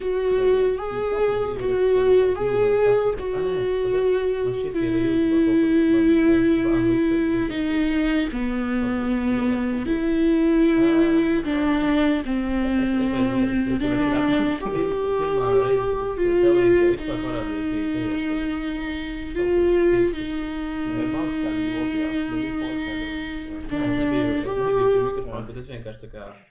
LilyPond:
\new Staff \with { instrumentName = "viola" } { \time 4/4 \tempo 4 = 76 fis'4 gis'4 fis'4 gis'4 | fis'2 e'2~ | e'4. dis'4 b4.~ | b8 e'2 d'4 c'8~ |
c'4. d'4 g'4.~ | g'8 f'4 dis'2~ dis'8~ | dis'8 f'4 dis'2~ dis'8~ | dis'2 d'4 g'4 | }